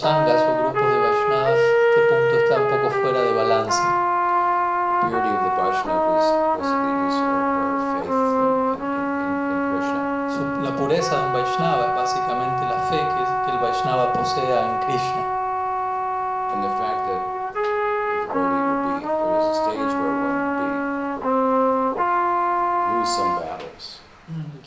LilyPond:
\new Staff \with { instrumentName = "trombone" } { \time 4/4 \tempo 4 = 82 dis'4 gis'4 ais'4. gis'8 | g'4 f'2 fis'4 | dis'4 cis'2 c'4 | cis'2. fis'4~ |
fis'1~ | fis'1 | gis'4 cis'4 dis'4 cis'4~ | cis'4 c'4 f'2 | }